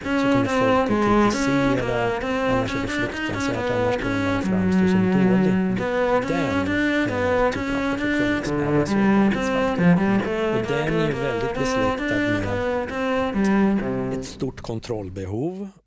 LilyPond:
\new Staff \with { instrumentName = "cello" } { \time 4/4 \tempo 4 = 135 cis'4 c'4 gis4 cis'4 | ais4 c'4 cis'8 d'8 dis'8 cis'8 | b4 cis'4 fis2~ | fis4 b4 cis'4 d'4 |
b4 cis'4 d'4 d4 | g4 c'4 f8 g8 a4 | ais8 a8 ais4 c'4 d'4 | b4 c'4 g4 c4 | }